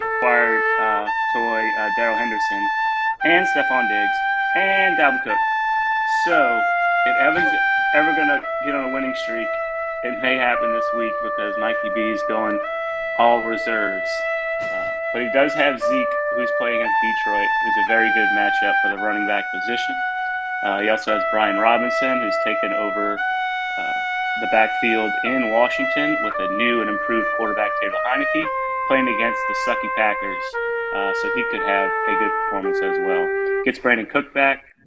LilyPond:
\new Staff \with { instrumentName = "trumpet" } { \time 4/4 \tempo 4 = 57 a'4 a''2 g''4~ | g''4 a''4 f''4 g''4 | e''2 d''2 | e''2. d''4 |
a''4 g''4 fis''2 | e''2 fis''2 | e''4 d''4. dis''8 c''4~ | c''4 ais'4 a'4 g'4 | }